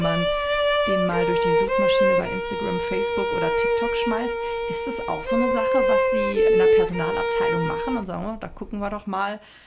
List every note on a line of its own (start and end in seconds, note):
0.00 1.10 D5
1.12 1.67 A#4
1.67 2.22 C5
2.23 5.25 A#4
5.25 6.34 C5
6.34 6.89 A4
6.93 8.03 A#4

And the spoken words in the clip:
man den mal durch die Suchmaschine bei Instagram, Facebook oder TikTok schmeißt. Ist das auch so eine Sache, was Sie in der Personalabteilung machen und sagen, oh, da gucken wir doch mal,